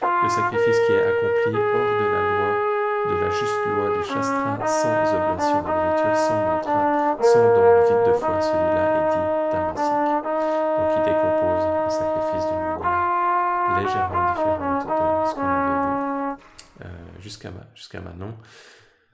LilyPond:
\new Staff \with { instrumentName = "trombone" } { \time 4/4 \tempo 4 = 117 f'4 ais'2 gis'4~ | gis'1 | cis'4 dis'4. d'8 dis'4~ | dis'4 d'4 ais2 |
dis'2. d'4 | dis'1~ | dis'4 f'2 fis'8 f'8 | dis'8 cis'8 dis'4 cis'2 | }